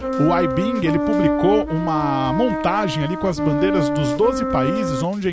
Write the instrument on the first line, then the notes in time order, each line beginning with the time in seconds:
bassoon
0.00 C4
0.83 D4
1.65 D#4
3.35 D4
4.20 C4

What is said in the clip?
O iBing, ele publicou uma montagem ali com as bandeiras dos 12 países onde a